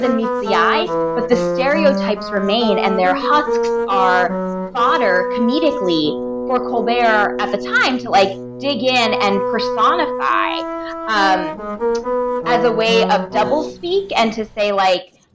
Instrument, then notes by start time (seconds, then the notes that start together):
bassoon
0.02 C4
0.21 B3
0.44 A3
0.85 E3
1.30 F3
1.72 G3
2.14 G#3
2.59 A3
3.03 C#4
3.19 B3
3.45 A#3
3.88 B3
4.27 F#3
4.74 B3
6.02 B2
8.98 B3
10.28 E4
11.14 D#4
11.56 G#3
11.79 A#3
12.02 B3
12.42 E3
12.86 F#3
13.28 B2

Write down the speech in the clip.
than meets the eye, but the stereotypes remain and their husks are fodder comedically for Colbert at the time to like dig in and personify um, as a way of doublespeak and to say like